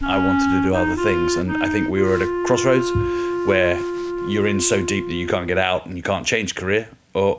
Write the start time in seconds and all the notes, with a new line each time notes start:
0.01 C#4
0.72 D#4
0.96 F4
1.46 D#4
1.92 F4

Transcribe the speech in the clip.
I wanted to do other things. And I think we were at a crossroads where you're in so deep that you can't get out and you can't change career or,